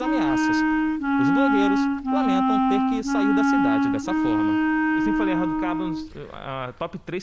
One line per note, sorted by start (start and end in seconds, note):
0.00 0.98 D#4
0.98 2.00 C#4
2.02 3.03 C4
3.03 4.03 C#4
4.03 6.06 D#4